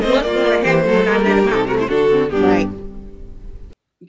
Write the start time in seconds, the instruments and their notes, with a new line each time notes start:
0.00 cello A3, viola C4, violin C5 D#5
0.21 viola A#3, cello A#3, violin F4 D5
0.63 cello E3, violin G4 C5
0.85 cello F#3, viola A3, violin A4
1.05 cello G3, viola A#3, violin A#4
1.24 viola D4, violin G4
1.47 cello C3, viola D#4, violin A4
1.66 viola A3, violin F#4 A#4
1.79 violin E4 C5
1.87 cello D3, viola D4, violin F#4 A4
2.09 viola C4
2.29 cello G2, viola B3, violin D4 G4